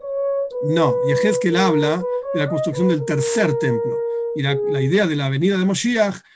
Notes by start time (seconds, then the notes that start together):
0.00 C#5
0.51 B4
1.49 A#4
1.99 B4
2.22 C#5
2.47 D#5
2.73 B4
2.98 A#4
4.45 G#4